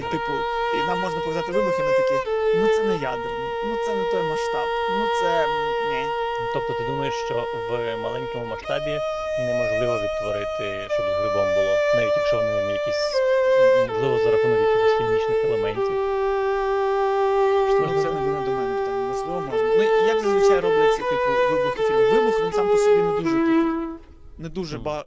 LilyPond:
\new Staff \with { instrumentName = "violin" } { \time 4/4 \tempo 4 = 80 ais'2 c''4 a'4 | ais'1~ | ais'2.~ ais'8 dis''8~ | dis''2~ dis''8 d''4.~ |
d''4. c''4 a'4.~ | a'4 g'2.~ | g'2 a'4 g'8 a'8 | b'4 a'4 gis'4 e'4 | }